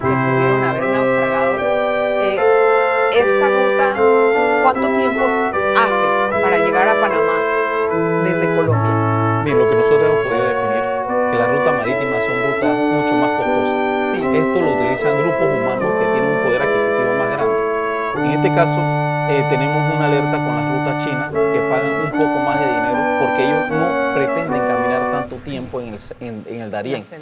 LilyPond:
<<
  \new Staff \with { instrumentName = "trumpet" } { \time 4/4 \tempo 4 = 76 c''4 e''4 g''4 f''4 | d''4 f''4 e''4 d''4 | e''8 d''8 c''4 b'4 a'4 | cis''2 d''4 e''4 |
fis''4 g''4 e''2 | d''2 cis''4 fis''4~ | fis''2. e''4 | fis''4 g''4 fis''8. e''16 d''4 | }
  \new Staff \with { instrumentName = "horn" } { \time 4/4 g'4 c''4 d''4 c''4 | b'4 a'4 g'8 a'8 b'4~ | b'4. a'4 gis'8 e'4 | a'4 cis''4 b'4 a'4~ |
a'4 g'2 c''4~ | c''4 b'4 a'2~ | a'1~ | a'4 b'4 cis''4 b'4 | }
  \new Staff \with { instrumentName = "trombone" } { \time 4/4 e'4 g'2 a'4 | g'4 c'8 d'8 e'8 fis'8 g'8 f'8 | e'2. cis'4 | e'4 fis'2 e'4 |
d'2 c'8 d'8 e'4 | a4 e'2 d'4~ | d'2. cis'4 | d'2 cis'4 fis'4 | }
  \new Staff \with { instrumentName = "tuba" } { \time 4/4 c4 c'4 b4 a4 | g4 a8 b8 c'4 g4 | gis4 a4 e4 a,4 | a4 ais4 b4 cis'4 |
d'4 b4 c'8 b8 a8 g8 | fis4 gis4 a4 d4~ | d2. a4 | d'8 cis'8 b4 ais4 b4 | }
>>